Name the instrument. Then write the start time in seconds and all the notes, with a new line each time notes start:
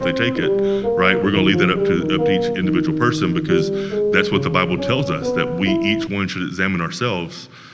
tuba
0.00 C4
0.40 G3
0.83 A#3
1.32 D#3
1.52 F3
1.75 G3
1.98 D#3
2.17 A#3
2.61 D#3
3.47 G3
3.89 G#3
4.33 C#3
4.76 C#4
5.21 B3
5.66 E4